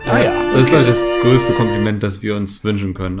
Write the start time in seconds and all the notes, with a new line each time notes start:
0.00 D4 F4 D5 A5
0.95 A#3 A#5